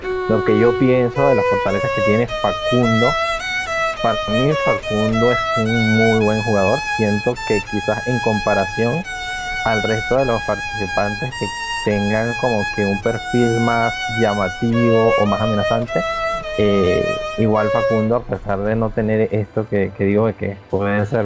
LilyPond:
\new Staff \with { instrumentName = "violin" } { \time 4/4 \tempo 4 = 106 fis'2 b'4 cis''4 | dis''4 e''4 fis''8 e''8 dis''4 | cis''8 dis''8 e''4 fis''4 gis''4~ | gis''4 a''8 gis''2~ gis''8 |
fis''2 gis''2 | ais''4 gis''2 fis''4~ | fis''2 cis''4 dis''4 | e''4 dis''2 cis''4 | }